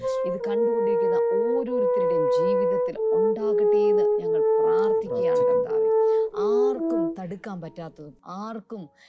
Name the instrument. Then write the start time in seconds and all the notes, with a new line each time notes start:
horn
0.00 C5
0.39 A#4
1.66 B4
2.95 A4
3.37 G#4
4.21 A4
5.05 B4
5.66 A4
6.33 G#4
6.75 E4